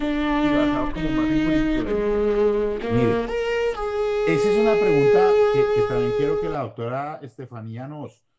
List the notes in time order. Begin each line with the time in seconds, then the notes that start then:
0.00 D4
0.95 D#4
1.85 G#3
2.82 A#3
3.28 A#4
3.75 G#4